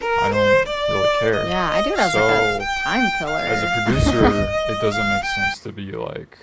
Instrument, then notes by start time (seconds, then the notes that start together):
violin
0.01 A#4
0.32 C5
0.65 D5
1.33 D#5
1.95 F5
2.59 G5
3.26 F5
3.93 D#5
4.91 F5
5.22 G5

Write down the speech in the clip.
I don't really care. yeah i do it as like So, a time filler As a producer, it doesn't make sense to be like